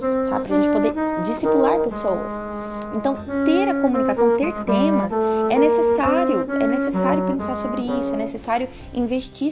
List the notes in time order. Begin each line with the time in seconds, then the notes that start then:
0.00 C4
0.49 D4
0.94 D#4
1.42 D#3
1.89 G#3
3.26 C#4
3.92 C4
4.16 A#3
4.41 G#3
4.66 G3
5.09 A3
5.53 A#3
6.02 C4
6.46 C#4
6.93 F#3
7.37 G#3
7.86 C#3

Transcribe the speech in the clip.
sabe? Para gente poder discipular pessoas. Então, ter a comunicação, ter temas, é necessário, é necessário pensar sobre isso, é necessário investir